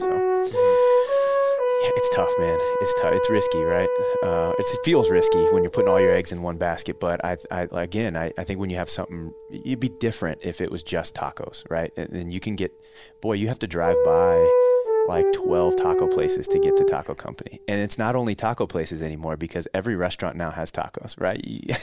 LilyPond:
\new Staff \with { instrumentName = "horn" } { \time 4/4 \tempo 4 = 113 fis'4 b'4 cis''4 b'4~ | b'1~ | b'4~ b'16 a'4. b'4 a'16~ | a'1~ |
a'1~ | a'1~ | a'2 b'2 | a'8 g'8 fis'2 g'4 | }